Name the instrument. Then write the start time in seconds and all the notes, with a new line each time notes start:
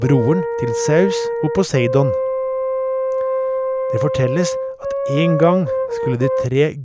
horn
0.00 A#4
1.72 C5
4.80 C#5
5.64 C5
5.89 A#4
6.20 C5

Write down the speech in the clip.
broren til Saus og Poseidon. Det fortelles at en gang skulle de tre